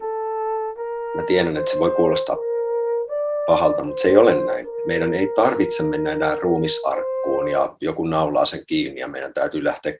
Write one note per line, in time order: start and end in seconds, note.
0.00 0.76 A4
0.76 1.53 A#4
1.53 2.30 C5
2.32 3.08 A#4
3.08 3.85 D5
3.85 4.62 C5
4.64 6.91 A#4
6.91 7.68 C5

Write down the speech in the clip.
mä tiedän, että se voi kuulostaa pahalta, mutta se ei ole näin. Meidän ei tarvitse mennä enää ruumisarkkuun ja joku naulaa sen kiinni ja meidän täytyy lähteä